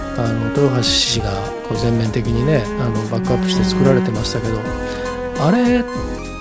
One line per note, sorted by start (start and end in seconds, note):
0.00 1.01 C#4
1.01 2.04 A#3
2.04 3.08 G#3
3.08 4.11 F#3
4.11 6.17 B3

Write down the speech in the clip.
あの豊橋市がこう全面的にねあのバックアップして作られてましたけどあれ